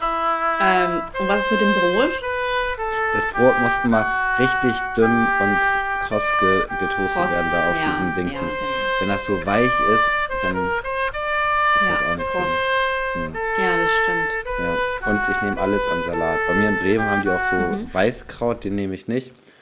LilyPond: \new Staff \with { instrumentName = "oboe" } { \time 4/4 \tempo 4 = 108 e'2 c''2 | b'4 a'4 g'4 fis'4~ | fis'4 g'2 d''4 | g'2. c''4~ |
c''4 d''4. c''8 ais'8 c''8 | d''2 c''2 | a'2 b'4 fis'4 | b'4 a'4. g'8 fis'4 | }